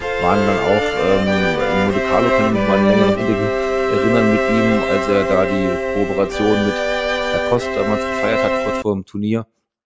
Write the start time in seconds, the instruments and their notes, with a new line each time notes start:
0.00 cello F4, viola A4, violin C5 F5
0.31 cello E4
0.63 cello D4, violin D5
0.96 cello C4
1.25 cello B3, viola G4, violin G5
1.59 violin F5
1.89 cello C4, violin C5 E5
2.52 cello G3, violin B4 D5
2.86 violin D5
3.13 cello C4, violin C5 E5
6.30 cello B3, violin D5 G5
7.59 cello C4, violin C5 E5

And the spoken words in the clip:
waren dann auch ähm, in Monte Carlo, kann ich mich mal an ein längeres Interview erinnern mit ihm, als er da die Kooperation mit Lacoste damals gefeiert hat, kurz vor dem Turnier.